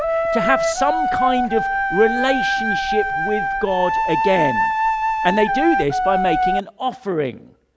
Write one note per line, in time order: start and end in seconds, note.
0.00 0.73 E5
0.74 1.47 F#5
1.49 3.65 G5
3.65 5.46 A5
5.46 5.83 G5
5.89 6.60 F#5